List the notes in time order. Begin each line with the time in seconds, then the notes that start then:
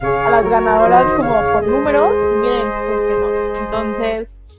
0.00 C#3 G#4 C#5 F5
0.39 F#3 F#4 A#4 C#5
0.78 F3 C5 D#5
1.02 D#3
1.21 C#3 G#4 C#5 F5
1.61 G#3 C5 D#5